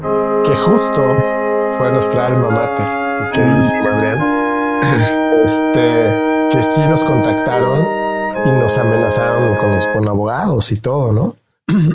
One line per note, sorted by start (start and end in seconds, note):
0.00 2.50 G#3
0.00 2.49 C4
0.00 4.19 G#4
0.00 2.48 D#5
2.48 3.30 C#4
2.48 3.32 C#4
2.48 3.32 F5
3.30 4.15 C4
3.30 4.13 D#4
3.30 4.98 G#5
4.18 5.01 D4
4.18 4.97 F4
4.18 8.32 A#4
4.97 9.97 D#4
4.97 7.51 D#4
4.97 7.48 G5
7.50 8.34 G3
7.50 8.34 A#5
8.32 9.99 G#3
8.32 9.99 C5
8.32 9.99 G#5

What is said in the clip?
que justo fue nuestra alma mater, mi queridísimo Adrián. Este, que sí nos contactaron y nos amenazaron con, los, con abogados y todo, ¿no?